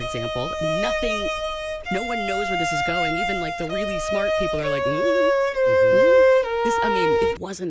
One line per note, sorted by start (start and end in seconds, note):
0.00 1.81 D#5
1.85 3.69 F5
3.69 4.61 D#5
4.62 5.54 C#5
5.54 6.43 C5
6.43 7.35 A#4